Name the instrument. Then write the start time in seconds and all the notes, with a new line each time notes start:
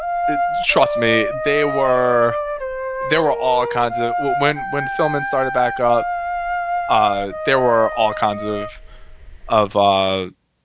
flute
0.00 F5
0.69 D5
1.30 D#5
1.94 D5
2.59 C5
3.23 A#4
3.88 F5
4.55 G5
5.82 F5
7.29 D#5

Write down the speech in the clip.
it- trust me, they were there were all kinds of when when filming started back up. Uh, there were all kinds of of uh,